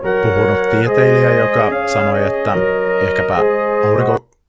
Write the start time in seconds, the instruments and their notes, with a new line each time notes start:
0.00 tuba F#3, trombone A#4, horn C#5, trumpet F#5
0.84 tuba G#3, trombone G#4, horn C5, trumpet D#5
1.68 tuba C#4, horn C#5, trumpet F5
2.13 trumpet D#5
2.51 tuba F#3, trombone A#4
3.34 tuba G#3, trombone G#4, horn C5
3.98 trombone F#4